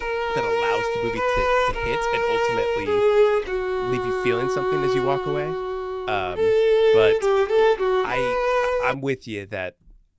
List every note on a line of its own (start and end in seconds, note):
0.00 1.15 A#4
1.15 1.73 B4
1.73 2.85 A#4
2.85 3.42 G#4
3.46 6.35 F#4
6.35 7.21 A4
7.21 7.49 G4
7.49 7.78 A4
7.78 8.07 F#4
8.09 8.94 B4